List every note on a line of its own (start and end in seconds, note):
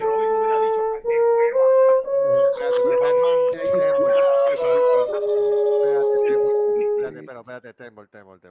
0.00 1.02 A4
1.04 1.51 A#4
1.51 2.02 C5
2.04 2.55 C#5
2.56 3.57 B4
3.57 4.56 C#5
4.56 5.07 B4
5.08 7.12 G#4